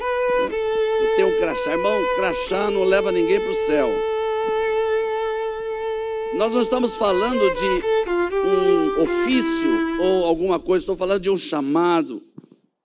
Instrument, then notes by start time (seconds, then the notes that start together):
violin
0.00 B4
0.50 A4
1.48 B4
2.49 A4
7.07 B4
7.31 C5
7.54 B4
7.82 A4
8.06 F4
8.30 G4
9.06 F4
9.32 E4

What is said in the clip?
Né? Vou ter um crachá. Irmão, crachá não leva ninguém para o céu. Nós não estamos falando de um ofício ou alguma coisa, estou falando de um chamado.